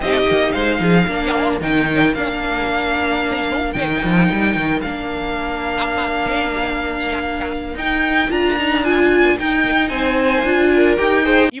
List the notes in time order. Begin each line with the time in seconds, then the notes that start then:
0.00 C4 D#4 G4 D#5
0.26 A#3
0.51 G#3 C5 F5
0.79 F3 G#4
1.06 A#3 D4 A#4
1.60 D#3 D#4 G5
2.14 A#3 D4 F5
3.72 D#3 D#4 G5
4.03 F3
4.31 G3
4.55 D#3
4.81 A#3 D4 F5
7.75 D#4 G5
8.29 D4 F4 A#5
8.57 D#4
8.84 F4 G#5
9.39 D#4 G5
9.88 C4 C5 G#5
10.43 D4 F4
10.75 A#4
10.97 D#4 G4 G5
11.23 G#4 C5